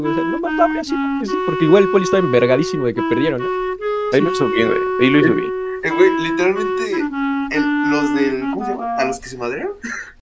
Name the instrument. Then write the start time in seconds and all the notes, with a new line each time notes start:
clarinet
0.00 E4
0.42 D#4
0.84 C#4
1.24 F#4
2.93 E4
3.35 F#4
3.77 G#4
4.16 F#4
5.87 E4
6.52 F#4
6.89 E4
6.98 D4
7.09 C#4
7.52 D4
8.36 C#4
8.56 B3
8.76 A#3